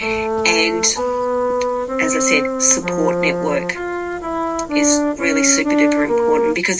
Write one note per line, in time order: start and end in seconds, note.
0.00 0.89 A3
0.95 1.87 B3
1.87 2.81 C4
2.81 3.73 F3
3.73 4.20 F4
4.21 4.68 E4
4.68 5.15 D4
5.18 5.63 C#4
5.63 6.07 D4
6.07 6.54 A#3